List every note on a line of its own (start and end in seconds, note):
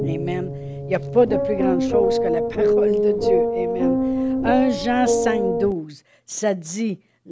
0.00 1.26 C#3
1.30 1.58 C#4
1.58 1.90 C4
1.91 2.54 A#3
2.55 3.18 G#3
3.21 3.79 A#3
3.79 4.42 C4
4.44 5.04 C#4
5.04 5.67 A#3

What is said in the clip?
Amen. Il n'y a pas de plus grande chose que la parole de Dieu. Amen. 1 Jean 5, 12, ça dit,